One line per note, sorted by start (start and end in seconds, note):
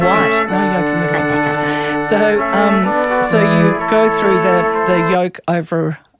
0.00 0.48 A3
0.00 0.47 C#4
0.00 3.30 A4
0.00 0.47 E5
0.48 2.38 D3
0.48 2.34 D4
0.48 2.37 F#5
2.34 2.83 A3
2.34 2.81 C#4
2.34 2.85 E5
2.83 3.30 B3
2.83 3.07 D4
2.83 3.79 D5
3.09 3.31 F#4
3.30 3.76 E3
3.30 5.15 E4
3.30 3.80 G#4
3.76 5.15 A3
3.76 5.15 A4
3.76 4.73 C#5
4.74 5.15 C5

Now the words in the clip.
white. no yolking at all. so, um, so you go through the the yolk over